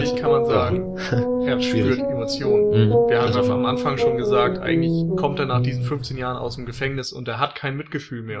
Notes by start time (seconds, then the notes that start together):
0.00 B3
0.23 A#3
0.70 F#3
1.12 B3
1.97 C#4
2.42 G#3
2.90 A#3
3.30 B3
3.98 A#3
4.20 G#3
4.44 F#3
4.66 E3
5.08 F#3
5.52 B2